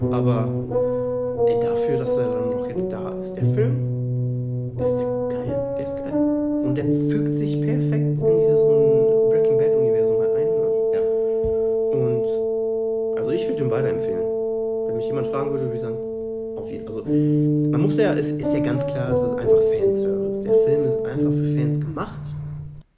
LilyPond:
\new Staff \with { instrumentName = "tuba" } { \time 4/4 \tempo 4 = 88 b,4 b4 ais4 b4 | fis4 b,2 b4 | cis'4 d'4 d2 | a1~ |
a1~ | a1~ | a4 d2 d'8 cis'8 | b8 a8 g4 a4 d4 | }